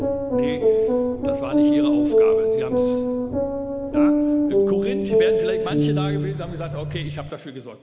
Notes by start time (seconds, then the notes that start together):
0.00 C#4
0.30 B3
0.61 A3
0.87 B3
1.21 C#4
1.51 D4
2.09 A3
2.70 B3
3.32 C#4
3.93 D4
4.51 G3
5.09 A3
5.69 D3